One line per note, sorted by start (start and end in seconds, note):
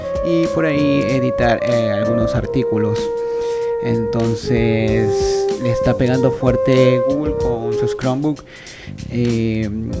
0.00 1.59 C#5
1.59 2.39 D5
2.44 4.43 A#4
4.43 4.79 G#4
4.79 5.59 G4
5.60 6.00 C5
6.00 6.39 A#4
6.39 7.19 C5
7.22 7.60 A#4
7.60 8.00 G#4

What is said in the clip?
y por ahí editar eh, algunos artículos entonces le está pegando fuerte Google con sus Chromebook. Eh,